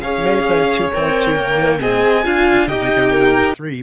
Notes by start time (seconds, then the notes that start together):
0.00 C#4 G#4 C#5 F5
0.91 C4 A#4 G5
1.35 A#3
1.79 C4 G#4 D#5 G#5
2.24 D4 F4 F5
2.67 D#4 G4 D#5 G5
3.10 A#4